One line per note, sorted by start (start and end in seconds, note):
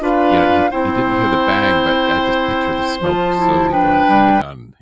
0.00 0.71 D4
0.00 0.70 F4
0.00 0.70 B4
0.00 0.70 F5
0.70 2.99 C4
0.70 2.99 E4
0.70 3.70 C5
0.70 3.00 G5
2.99 4.05 F3
2.99 3.37 F4
2.99 3.71 A5
3.37 3.71 E4
3.71 4.41 D4
3.71 4.41 B4
3.71 4.41 G5
4.07 4.41 G3